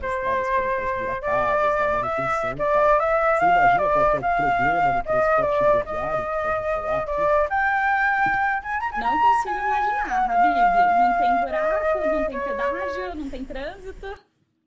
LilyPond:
\new Staff \with { instrumentName = "flute" } { \time 4/4 \tempo 4 = 146 c''2. d''4~ | d''4 e''4~ e''16 d''4 e''8.~ | e''16 f''4 d''4 f''4.~ f''16~ | f''16 dis''4 d''4 dis''4.~ dis''16~ |
dis''4~ dis''16 d''4 g''4.~ g''16~ | g''4 gis''8 ais''16 gis''16 ais''4 gis''4~ | gis''8 fis''8 f''2. | dis''2 cis''2 | }